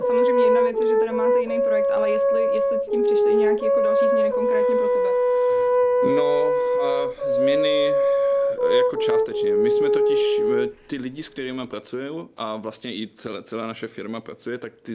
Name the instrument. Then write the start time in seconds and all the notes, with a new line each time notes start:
horn
0.00 B4
0.73 A4
1.09 B4
1.46 C#5
2.87 G#4
3.59 C#5
4.30 B4
7.18 C#5
8.57 B4
8.93 A4
9.29 G#4